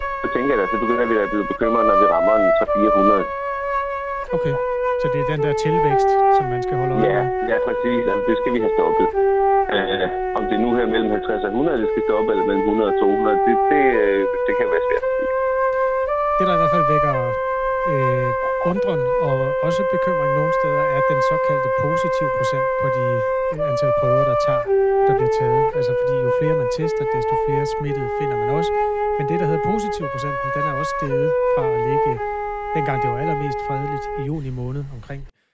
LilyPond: \new Staff \with { instrumentName = "flute" } { \time 4/4 \tempo 4 = 56 cis''4. d''8 e''8 d''8 cis''4 | b'4 a'8 g'8 fis'4 b'4 | a'8 g'8 fis'2 a'4 | g'4 b'4 c''4 d''4 |
c''4. b'8 c''2~ | c''2 d''4 g'8 a'8 | b'4 a'4 gis'2 | cis''4 b'8 a'8 gis'2 | }